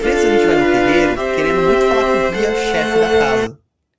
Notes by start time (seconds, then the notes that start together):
0.00 D4 F4 A4 F5
0.59 B4
1.15 C4 G4 C5 E5
2.33 A3 A4 F#5